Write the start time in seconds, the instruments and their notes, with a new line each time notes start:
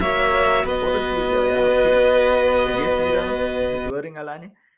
0.00 cello A#3, viola F#4, violin C#5 E5
0.64 cello B3, violin B4 D#5